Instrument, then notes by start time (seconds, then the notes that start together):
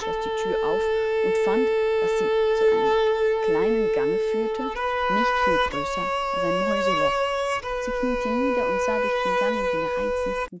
violin
0.00 A4
4.75 B4
5.71 C#5
7.62 B4